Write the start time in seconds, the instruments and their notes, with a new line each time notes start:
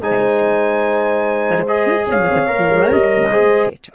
0.00 tuba G#3, trombone D#4, horn C5, trumpet G#5
1.67 trombone G#4, trumpet D#5
2.06 tuba C#4, horn C#5, trumpet F5
2.29 tuba C4
2.47 tuba A#3, trombone A#4
2.69 tuba G#3
2.90 tuba G3, trumpet D#5
3.29 tuba G#3, trombone G#4, horn C5